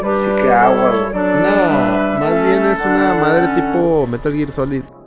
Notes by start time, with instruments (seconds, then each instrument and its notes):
0.00 bassoon G3, oboe D4, clarinet G4, flute B4
0.55 oboe E4, clarinet A4, flute C#5
1.12 bassoon F#3, clarinet D4, oboe A4, flute D5
1.67 bassoon G3, oboe B4, flute E5
2.20 bassoon A3, clarinet C#4, oboe A4
2.76 bassoon D3, clarinet D4, flute F#5
3.34 clarinet C#4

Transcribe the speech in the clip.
Así que aguas, güey. No, más bien es una madre tipo Metal Gear Solid